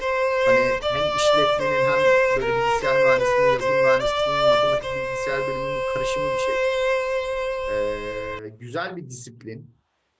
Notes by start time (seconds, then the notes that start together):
0.00 C5
0.82 D5
1.59 C5
2.40 A#4
2.82 C5
3.19 B4
3.60 C5
4.00 D5
4.82 C5